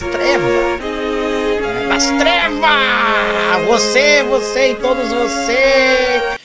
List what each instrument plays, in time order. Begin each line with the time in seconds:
0.00 cello A#3, viola F4, violin A#4 C#5
0.78 cello C4, viola D#4, violin G#4 D#5
1.57 viola C#4, cello C#4, violin F5
2.00 violin A#4
2.39 cello G#3, viola G#4, violin C5 D#5
4.79 cello C#4, violin C#5 F5
5.60 cello C4, viola A#4, violin G5
6.00 cello A#3